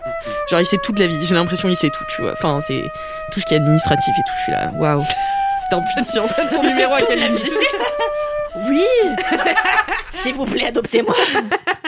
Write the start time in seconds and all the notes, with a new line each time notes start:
0.00 E5
0.23 D5
0.45 C#5
0.91 D#5
3.39 E5
3.82 G5
4.25 F#5
4.71 E5
4.95 F#5
5.15 G5
5.60 F#5
6.06 E5
6.51 F#5
6.94 E5
7.16 D5
7.38 C#5
7.82 D5
8.50 E5
8.96 F#5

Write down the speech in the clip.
Genre, il sait tout de la vie. J'ai l'impression qu'il sait tout, tu vois. Enfin, c'est tout ce qui est administratif et tout. Je suis là, waouh. C'est un putain de science. Son numéro à Toute quel la limite vie. Oui. S'il vous plaît, adoptez-moi.